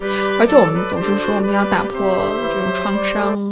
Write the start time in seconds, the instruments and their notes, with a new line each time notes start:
0.00 bassoon G3, clarinet G4, oboe B4, flute D5
0.44 bassoon F#3, clarinet A4, oboe A4
0.74 oboe B4
0.95 bassoon D3, clarinet G4, oboe C5
1.19 clarinet F#4
1.42 bassoon G3, clarinet G4, oboe B4
1.90 bassoon C3, oboe C5, flute E5
2.17 bassoon D3
2.39 bassoon E3
2.65 bassoon F#3
2.88 bassoon G3, flute D5
3.13 bassoon A3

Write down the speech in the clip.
而且我们总是说我们要打破这种创伤，